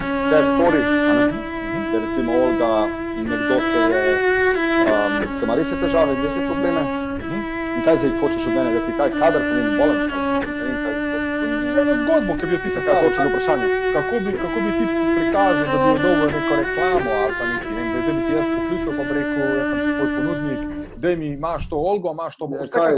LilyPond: \new Staff \with { instrumentName = "cello" } { \time 4/4 \tempo 4 = 92 cis'4 d'4 e'2~ | e'4 d'8 e'8 fis'4 e'8 d'8 | cis'2. e'4~ | e'2 d'4. cis'8 |
d'2. fis'4~ | fis'2 e'4. d'8 | c'8 d'8 e'8 fis'8 g'8 f'8 e'4~ | e'4 d'2. | }